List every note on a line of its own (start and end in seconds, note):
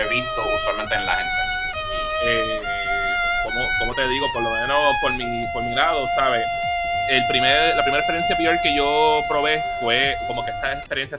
0.02 0.86 D#5
0.86 1.73 F#5
1.73 2.60 D#5
2.62 3.47 F5
3.47 3.91 F#5
3.92 4.34 A#5
4.34 5.20 G#5
5.20 10.85 F5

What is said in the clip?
he visto usualmente en la gente. Eh, como, como te digo, por lo menos por mi, por mi lado, ¿sabes? El primer, la primera experiencia VR que yo probé fue como que esta experiencia